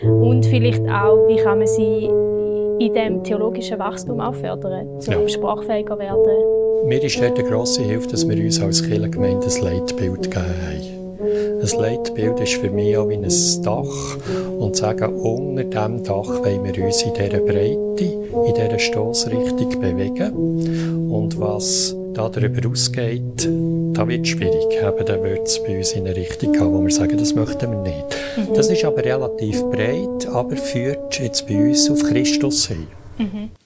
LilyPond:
\new Staff \with { instrumentName = "tuba" } { \time 4/4 \tempo 4 = 59 a,4 a4 gis4 fis4 | cis4 gis4 a4 b4 | e4 b4 fis4 gis8 ais8 | b8 gis8 f8 cis8 fis2 |
b8 ais8 gis4 ais4 b4 | e4 fis4 b,4 e4 | a2 d'4 cis'4 | a4 b4 cis'4 d'4 | }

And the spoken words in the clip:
Und vielleicht auch, wie kann man sie in dem theologischen Wachstum auch fördern, zum ja. sprachfähiger werden. Mir ist dort eine grosse Hilfe, dass wir uns als Kirchengemeinde ein Leitbild gegeben haben. Mhm. Ein Leitbild ist für mich auch wie ein Dach und sagen, unter diesem Dach wollen wir uns in dieser Breite, in dieser Stoßrichtung bewegen. Und was da darüber ausgeht, da wird es schwierig. Eben, da wird es bei uns in eine Richtung gehen, wo wir sagen, das möchten wir nicht. Mhm. Das ist aber relativ breit, aber führt jetzt bei uns auf Christus hin. Mhm.